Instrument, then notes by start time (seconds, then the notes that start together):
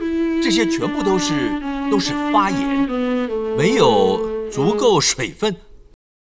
viola
0.00 E4
0.80 D4
1.61 C#4
2.04 D4
2.47 C#4
2.87 B3
3.28 A3
4.53 G#3